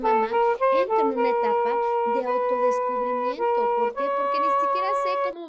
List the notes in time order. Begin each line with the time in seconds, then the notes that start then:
0.02 A4
0.29 A#4
0.59 C5
0.87 A4
1.14 A#4
2.24 B4
3.36 A#4
3.94 C#5